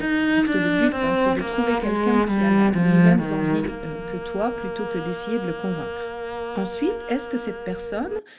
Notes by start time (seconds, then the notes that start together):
0.00 D#4
0.46 D4
0.92 C4
1.40 A#3
1.82 G#3
2.28 G3
2.74 F3
3.18 D#3
3.67 A#3